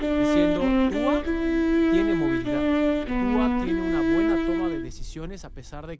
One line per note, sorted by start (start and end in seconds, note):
0.00 0.59 D4
0.59 0.90 C4
0.93 1.23 D4
1.25 2.45 E4
2.45 3.06 D4
3.07 3.67 B3
3.67 4.89 E4